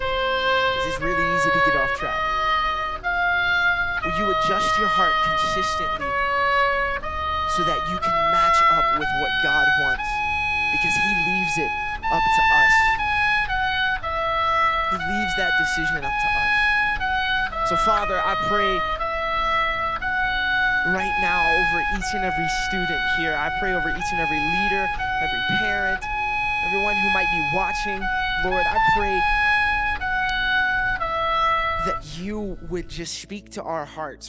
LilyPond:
\new Staff \with { instrumentName = "oboe" } { \time 4/4 \tempo 4 = 60 c''4 cis''4 dis''4 f''4 | dis''2 cis''4 dis''4 | e''4 fis''4 gis''2 | a''4 gis''8 fis''8 e''4 fis''4 |
gis''4 fis''8 e''8 dis''4 e''4 | fis''4 gis''4 fis''2 | gis''4 fis''4 gis''2 | fis''8 gis''16 a''16 gis''4 fis''4 e''4 | }